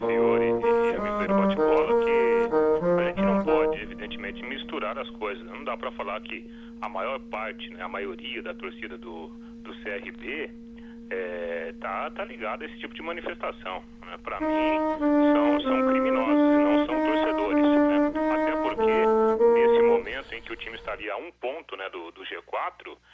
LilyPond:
\new Staff \with { instrumentName = "bassoon" } { \time 4/4 \tempo 4 = 96 ais,4 ais8 gis8 g8 dis8 ais4 | dis8 f8 g8 dis8 ais2~ | ais1~ | ais1~ |
ais1~ | ais2. dis'4 | d'4 c'4 d'4 dis'4 | d'4 dis'4 a4 ais4 | }